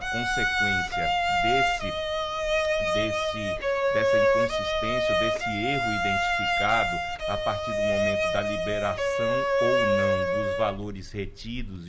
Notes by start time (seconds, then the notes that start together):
0.00 F#5
0.91 F5
1.80 D#5
3.61 C#5
4.49 D#5
5.39 F5
7.18 D#5
8.97 C#5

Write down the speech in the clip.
consequência desse desse dessa inconsistência, desse erro identificado a partir do momento da liberação ou não dos valores retidos,